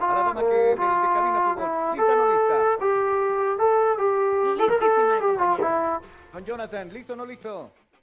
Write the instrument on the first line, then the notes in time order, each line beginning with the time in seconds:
trombone
0.00 F4
0.36 A#3
0.77 F4
1.57 E4
1.97 A4
2.80 G4
3.58 A4
3.98 G4
4.58 A4
4.69 A#4
4.80 A4
5.20 G4
5.38 F4
5.61 E4